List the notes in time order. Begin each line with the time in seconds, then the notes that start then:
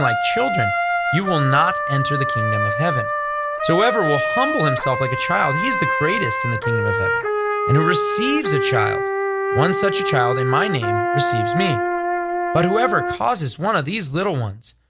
0.00 F5
1.25 D5
3.59 D#5
4.82 C5
6.62 A#4
7.23 G#4
8.43 G4
10.81 F4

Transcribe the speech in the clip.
like children, you will not enter the kingdom of heaven. So whoever will humble himself like a child, he is the greatest in the kingdom of heaven. And who receives a child, one such a child in my name receives me. But whoever causes one of these little ones